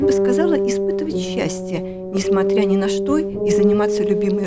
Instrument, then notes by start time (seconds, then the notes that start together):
tuba
0.00 G3
1.11 F#3
2.22 G3
3.34 G#3